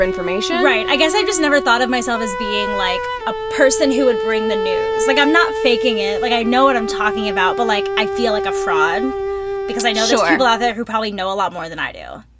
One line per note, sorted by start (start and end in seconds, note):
0.01 2.13 F#4
2.13 3.19 B4
3.19 6.41 A4
6.41 10.69 G4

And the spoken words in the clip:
information. Right. I guess I just never thought of myself as being like a person who would bring the news. Like I'm not faking it. Like I know what I'm talking about, but like I feel like a fraud because I know Sure. there's people out there who probably know a lot more than I do.